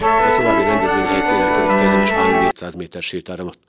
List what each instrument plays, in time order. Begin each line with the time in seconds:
0.00 cello A3, saxophone A4, flute C#5, trumpet E5
0.19 cello B3, flute B4
0.42 cello C#4, saxophone E4, flute A4
0.63 cello A3, saxophone C#4
0.81 saxophone D4, cello D4, trumpet F#5
1.05 cello C#4
1.25 cello B3, flute B4
1.48 cello A3
1.68 cello G3, trumpet E5
2.07 cello A3, saxophone C#4, flute A4
2.31 flute G4